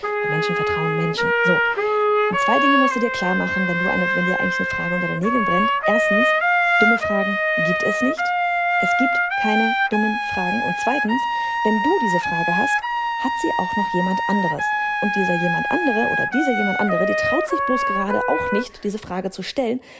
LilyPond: \new Staff \with { instrumentName = "trumpet" } { \time 4/4 \tempo 4 = 103 gis'2 ais'4 gis'4 | cis''4 c''2.~ | c''4 cis''4 dis''4 f''4 | dis''2 f''2 |
g''4 gis''2 ais''4~ | ais''4 gis''4 ais''2~ | ais''4 gis''2. | fis''4 dis''4 cis''4 b'4 | }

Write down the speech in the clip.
Weil Menschen vertrauen Menschen. So. Und zwei Dinge musst du dir klar machen, wenn du eine, wenn dir eigentlich eine Frage unter den Nägeln brennt. Erstens, dumme Fragen gibt es nicht. Es gibt keine dummen Fragen. Und zweitens, wenn du diese Frage hast, hat sie auch noch jemand anderes. Und dieser jemand andere oder diese jemand andere, die traut sich bloß gerade auch nicht, diese Frage zu stellen